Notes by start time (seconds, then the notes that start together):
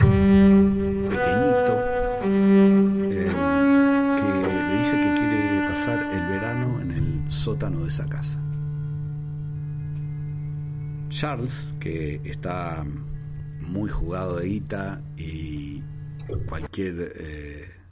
0.01 G3
1.12 B3
2.21 G3
3.32 C#4
4.46 D4
6.64 D3